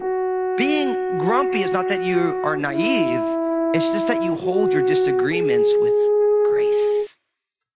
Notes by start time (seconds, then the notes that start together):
0.00 F#4
2.65 E4
4.41 F#4
5.31 G#4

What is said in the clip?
Being grumpy is not that you are naive. It's just that you hold your disagreements with grace,